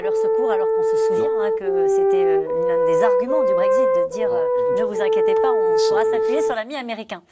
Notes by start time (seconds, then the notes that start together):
0.00 A4
1.63 G4
2.45 B4
3.26 C5
4.10 B4
4.92 A4